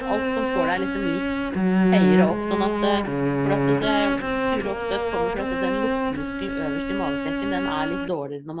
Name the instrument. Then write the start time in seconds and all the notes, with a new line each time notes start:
cello
0.00 C4
0.76 C#4
1.54 F#3
2.28 G#3
3.06 C#3
3.81 C#4
4.21 C4
4.61 A#3
5.37 C4
6.15 C#4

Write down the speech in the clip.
Alt som får deg liksom litt høyere opp. sånn at det, for at det sure oppstøt kommer fordi at den lukkemuskelen øverst i mavesekken den er litt dårligere når